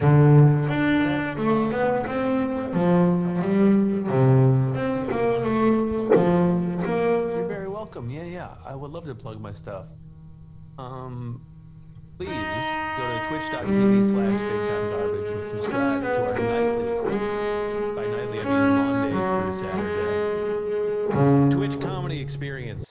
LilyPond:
\new Staff \with { instrumentName = "double bass" } { \time 4/4 \tempo 4 = 88 d4 d'4 a8 b8 c'4 | f4 g4 c4 c'8 ais8 | a4 f4 ais4 dis4~ | dis1~ |
dis2 dis'2 | g4 gis2 cis'8 b8 | ais4 gis2 cis'4 | fis4 gis2 cis4 | }